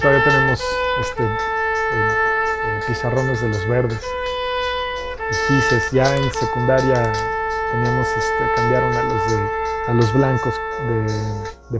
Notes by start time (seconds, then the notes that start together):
0.00 A4
0.59 B4
1.16 A4
4.01 B4
5.18 A4
5.93 B4
6.33 A4